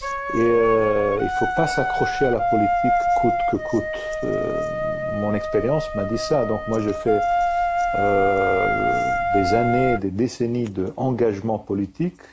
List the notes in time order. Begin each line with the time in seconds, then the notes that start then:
0.01 C#5
1.18 F#5
2.37 F5
3.53 D#5
7.05 F5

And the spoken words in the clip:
et euh, il faut pas s'accrocher à la politique coûte que coûte. Euh, mon expérience m'a dit ça. Donc moi, je fais euh, des années, des décennies d'engagement politique.